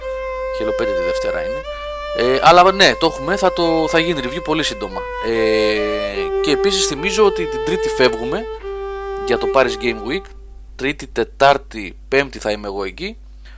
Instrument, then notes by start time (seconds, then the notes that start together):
violin
0.00 C5
1.63 D5
2.46 C5
4.90 B4
5.33 C5
5.75 D5
6.13 G4
6.96 A4
8.61 G4